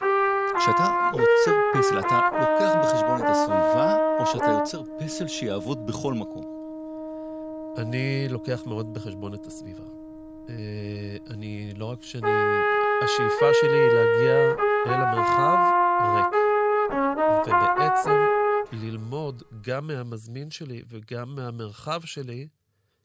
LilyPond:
\new Staff \with { instrumentName = "trombone" } { \time 4/4 \tempo 4 = 103 g'4 f'4 ais'8 gis'8 g'8 f'8 | dis'4. d'8 dis'4. d'8 | dis'1~ | dis'1~ |
dis'1~ | dis'4 gis'2 ais'4~ | ais'4 gis'8 fis'8 f'2 | gis'4 cis'8 dis'8 f'8 fis'8 gis'4 | }